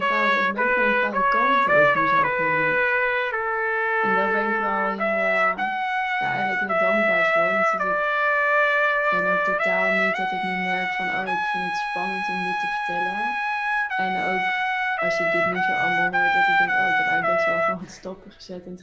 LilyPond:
\new Staff \with { instrumentName = "trumpet" } { \time 4/4 \tempo 4 = 108 cis''4 b'4 cis''4 d''8 cis''8 | b'2 a'2~ | a'4 e''4 fis''2 | e''2 d''2~ |
d''4~ d''16 e''4 fis''4.~ fis''16~ | fis''16 gis''2.~ gis''8.~ | gis''4 fis''2 e''4 | fis''4 g''4 fis''4 e''4 | }